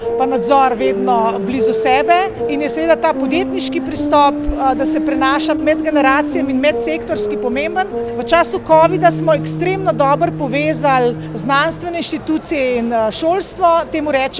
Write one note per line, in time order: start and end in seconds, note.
0.00 0.78 A#3
0.78 1.55 G3
1.55 2.34 A3
2.36 3.13 A#3
3.13 3.92 C4
3.96 4.75 D4
4.75 5.91 D#4
5.91 6.30 D4
6.30 6.70 C4
6.70 7.09 A#3
7.11 7.90 G#3
7.90 8.68 A#3
8.68 11.84 D#3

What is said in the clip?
pa nadzor vedno blizu sebe, in je seveda ta podjetniški pristop, da se prenaša med generacijami in medsektorski, pomemben. V času covida smo ekstremno dobro povezali znanstvene inštitucije in šolstvo, temu rečemo